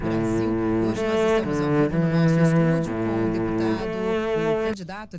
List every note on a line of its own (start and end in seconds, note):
0.01 0.95 A2
0.95 1.43 A3
1.43 1.90 D3
1.90 2.85 E3
2.85 3.78 A2
3.78 4.74 A3